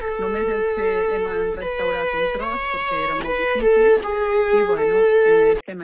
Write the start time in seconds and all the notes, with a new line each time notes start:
0.00 A4
1.60 B4
2.40 C#5
3.24 B4
3.60 A4
4.03 G#4
4.77 A4